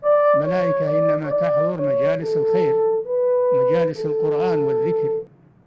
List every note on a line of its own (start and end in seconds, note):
0.02 0.44 D5
0.44 0.86 C#5
0.86 1.19 D5
1.22 1.31 C#5
1.31 1.74 D5
1.76 2.20 C#5
2.21 3.05 A4
3.05 3.92 B4
3.95 5.26 A4